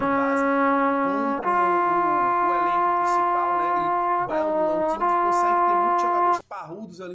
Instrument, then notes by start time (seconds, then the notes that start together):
trombone
0.00 C#4
1.43 F4
4.29 D#4
4.99 F4